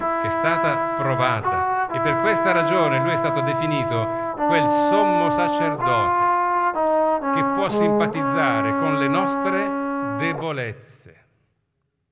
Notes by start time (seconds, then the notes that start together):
0.00 E4
1.44 F#4
1.89 E4
4.37 D4
5.80 F4
6.74 D#4
7.21 C#4
7.69 G#3
8.13 C#4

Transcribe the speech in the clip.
che è stata provata e per questa ragione lui è stato definito quel sommo sacerdote che può simpatizzare con le nostre debolezze.